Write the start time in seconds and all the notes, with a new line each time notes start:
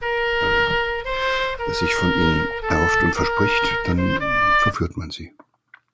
0.01 A#4
1.04 C5
1.58 A#4
2.62 A4
3.16 A#4
3.97 C5
4.19 D5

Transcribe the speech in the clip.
äh, sich von ihnen erhofft und verspricht, dann verführt man sie.